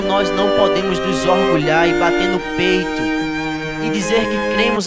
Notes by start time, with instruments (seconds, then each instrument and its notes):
0.00 cello B3, viola D4, violin G4 D5
0.78 viola C4, cello C4, violin D#5
1.21 viola G4, violin C5
1.60 cello D4, viola F4, violin A#4 F5
2.38 cello D#4, viola D#4, violin G5
3.21 cello D#3
3.99 cello G#3, violin C5 G#5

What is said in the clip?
nós não podemos nos orgulhar e bater no peito e dizer que cremos